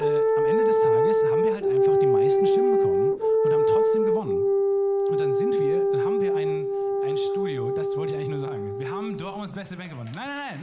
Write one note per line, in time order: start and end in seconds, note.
0.00 1.58 A4
1.61 3.19 G4
3.20 4.24 A4
4.24 9.50 G4